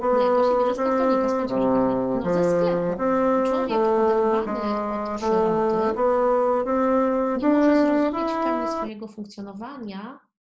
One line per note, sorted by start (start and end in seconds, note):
0.00 0.74 B3
0.76 1.48 C4
1.48 2.22 C3
2.23 2.97 F3
2.97 3.68 C4
3.68 4.42 A3
4.45 5.19 G#3
5.20 5.94 A3
5.95 6.65 B3
6.65 7.39 C4
7.41 8.12 D4
8.12 8.86 E4